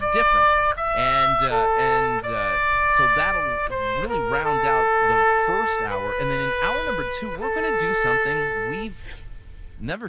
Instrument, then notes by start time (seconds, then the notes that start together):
oboe
0.00 D5
0.76 E5
1.50 A4
2.23 D5
3.70 C5
4.08 A#4
4.44 A4
5.90 B4
7.41 A4